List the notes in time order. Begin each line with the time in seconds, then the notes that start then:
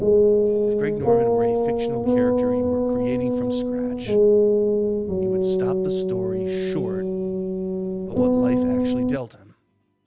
0.00 G#3
1.04 A#3
2.04 B3
4.06 G#3
5.08 F#3
8.15 B3